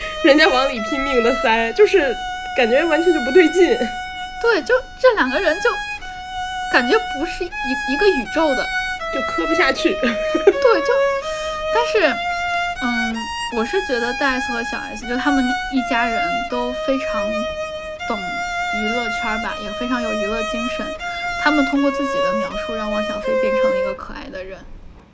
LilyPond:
\new Staff \with { instrumentName = "violin" } { \time 4/4 \tempo 4 = 80 dis''4 e''4 fis''2~ | fis''2. gis''4 | fis''2 gis''4 fis''4 | e''4 dis''4 cis''4 dis''4 |
f''4 fis''8 ais''8 gis''2 | fis''4 f''4 dis''2 | f''2 dis''2 | f''4 cis''4 dis''4 c''4 | }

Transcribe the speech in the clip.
人家往里拼命的塞，就是感觉完全就不对劲。对，就这两个人就感觉不是一一个宇宙的。就磕不下去，对，就，但是，嗯，我是觉得大 S 和小 S 就他们那一家人都非常 懂娱乐圈儿吧，也非常有娱乐精神。他们通过自己的描述，让汪小菲变成了一个可爱的人。